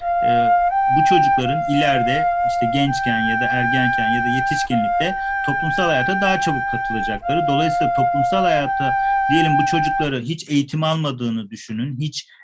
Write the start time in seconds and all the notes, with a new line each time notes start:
0.00 F5
0.69 G5
1.42 F5
2.86 G5
4.70 F5
5.03 G5
7.21 F5
8.61 G5